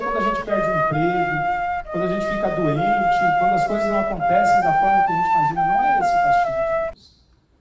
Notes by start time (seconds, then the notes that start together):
0.00 C#5
0.47 D#5
0.92 F5
1.85 D#5
2.75 F5
3.67 E5
4.18 F5
4.61 G5
5.06 A5
5.55 G5
6.00 F5
6.44 E5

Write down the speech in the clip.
quando a gente perde o emprego, quando a gente fica doente, quando as coisas não acontecem da forma que a gente imagina. Não é esse o castigo de Deus.